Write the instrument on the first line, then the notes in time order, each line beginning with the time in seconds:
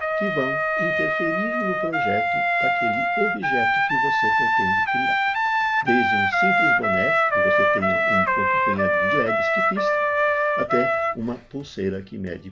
trumpet
0.00 D#5
1.92 F5
3.41 G5
3.89 A5
4.86 G5
5.34 A5
5.86 G5
6.31 F5
6.82 E5
7.30 D5
7.81 E5
8.26 C5
8.77 D5
9.26 E5
9.76 D5
10.68 E5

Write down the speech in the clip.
que vão interferir no projeto daquele objeto que você pretende criar. Desde um simples boné, que você tenha um punhado de LEDs que pisque, até uma pulseira que mede